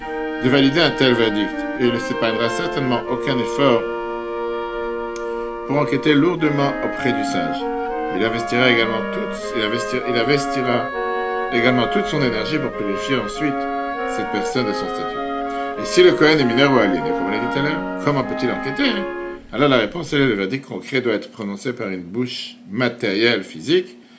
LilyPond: <<
  \new Staff \with { instrumentName = "flute" } { \time 4/4 \tempo 4 = 99 g''1 | f''4 d''2.~ | d''2~ d''8 dis''4 f''8~ | f''8 fis''4 f''4 dis''4.~ |
dis''8 f''4. fis''4 f''4 | dis''2 f''4 fis''4 | gis''8 fis''8 f''4 dis''4 f''4~ | f''4 dis''2 cis''4 | }
  \new Staff \with { instrumentName = "oboe" } { \time 4/4 ais'2. c''4~ | c''4 ais'2.~ | ais'2~ ais'8 gis'4.~ | gis'8 ais'8 c''8 cis''2 c''8~ |
c''8 cis''2.~ cis''8~ | cis''4 c''4 cis''2 | dis''4. cis''8 c''8 ais'8 gis'4 | ais'2 gis'2 | }
  \new Staff \with { instrumentName = "clarinet" } { \time 4/4 dis'1 | f'1~ | f'2~ f'8 dis'4 cis'8~ | cis'4 dis'8 f'8 cis'8 ais'4 gis'8~ |
gis'2 fis'4 gis'4 | ais'4 gis'2 ais'4 | gis'2~ gis'8 fis'8 f'8 dis'8 | cis'2 c'4 f'4 | }
  \new Staff \with { instrumentName = "bassoon" } { \time 4/4 dis2 dis'8 d'8 c'8 ais8 | a4 ais2.~ | ais2~ ais8 c'4 cis'8 | c'8 ais4 gis4 g4 gis8~ |
gis8 cis8 cis'8 c'8 ais4 gis4 | fis4 gis4 cis'4 c'8 ais8 | c'4 cis'4 gis4 cis'8 c'8 | ais8 gis8 fis4 gis4 cis4 | }
>>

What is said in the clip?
de valider un tel verdict et ne s'épargnera certainement aucun effort pour enquêter lourdement auprès du sage. Il investira également toute, il il investira également toute son énergie pour purifier ensuite cette personne de son statut. Et si le Cohen est mineur ou aliéné, comme on l'a dit tout à l'heure, comment peut-il enquêter hein? Alors la réponse est le verdict concret doit être prononcé par une bouche matérielle, physique,